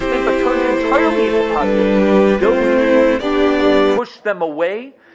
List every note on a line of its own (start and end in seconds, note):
0.00 0.40 C4
0.00 1.58 E4
0.00 0.80 G4
0.00 1.60 C5
0.41 0.78 B3
0.78 1.58 A3
0.78 2.00 A4
1.58 2.39 G3
1.58 2.38 D4
1.58 2.41 B4
2.00 2.40 G4
2.39 3.19 A3
2.39 3.19 C4
2.39 2.80 F4
2.39 3.19 C5
2.80 3.20 E4
3.19 3.99 B3
3.19 3.99 D4
3.19 3.59 G4
3.19 3.99 D5
3.59 3.99 G3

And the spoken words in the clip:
spin, but turn it entirely into positive. Those who push them away